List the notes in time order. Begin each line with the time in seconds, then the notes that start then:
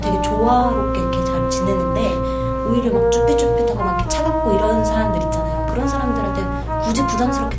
0.00 D4
0.60 C4
2.89 A#3
3.79 F4
4.05 D#4
5.78 C#4
6.66 D#4
6.95 F4
7.24 C#4